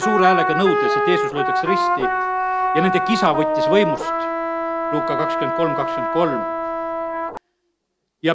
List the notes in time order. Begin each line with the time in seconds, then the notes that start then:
0.01 F#4
0.65 G#4
1.37 F#4
1.65 F4
2.02 F#4
3.32 D#4
4.00 E4